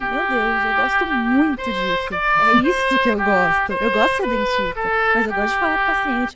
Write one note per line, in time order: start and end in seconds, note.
0.00 1.57 G4
1.57 2.10 C5
2.11 2.63 D5
2.63 3.16 C5
3.17 3.69 G4
3.69 4.22 C5
4.22 4.74 B4
4.75 5.28 A4
5.29 6.31 G4